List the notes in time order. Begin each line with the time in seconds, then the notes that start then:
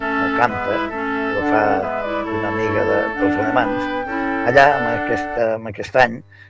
0.00 A3 C#4 A4 E5
0.47 G#3 B3 B4
0.68 E4
0.89 A3 C#4 A4
1.34 D3 D4 F#5
1.59 C#4
1.79 G#3 B3 B4 E5
2.02 E4 D5
2.24 A3 A4 C#5
3.13 D4 F#5
3.37 C#4
3.60 B3 B4 G5
4.05 C#4 E4 A4
4.48 D4 F#5